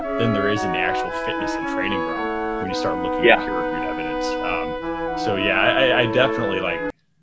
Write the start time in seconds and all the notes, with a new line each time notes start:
0.00 C#4 G#4 C#5 E5
0.54 D#4 F#4 F#5
0.81 B4
1.07 E4 G#5
1.37 D#4
1.61 C#4 C#5
1.87 B3
2.13 A3 F#5
2.67 B3 D#4 B4
4.78 E3 E4 G#5
5.07 D#4 F#5
5.32 G#3 E4 E5
5.87 A3 C#5
6.11 A4
6.39 E3 B4
6.65 G#4
6.78 D4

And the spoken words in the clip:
than there is in the actual fitness and training realm when you start looking Yeah. at peer reviewed evidence. Um, so yeah, I, I definitely like